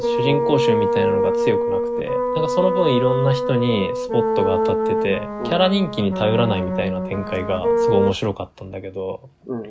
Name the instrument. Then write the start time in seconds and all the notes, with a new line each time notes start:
bassoon
0.00 A#3
2.04 B3
4.08 A3
5.08 G#3
6.09 F#3
7.10 G#3
7.61 A#3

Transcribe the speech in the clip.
主人公集みたいなのが強くなくて、なんかその分いろんな人にスポットが当たってて、うんキャラ人気に頼らないみたいな展開がすごい面白かったんだけど、うん。